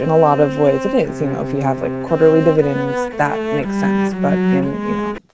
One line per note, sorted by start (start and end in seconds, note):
0.00 1.03 C4
1.06 2.07 C3
2.07 2.59 C4
2.60 3.11 B3
3.11 3.63 A3
3.63 4.11 G3
4.11 4.63 F#3
4.63 5.14 G#3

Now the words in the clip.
in a lot of ways it is. You know, if you have like quarterly dividends, that makes sense. But in, you know,